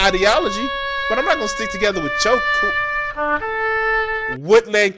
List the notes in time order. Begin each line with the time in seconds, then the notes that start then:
0.01 C#5
1.92 D5
3.15 D4
3.40 A4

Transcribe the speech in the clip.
ideology, but I'm not gonna stick together with your cool woodland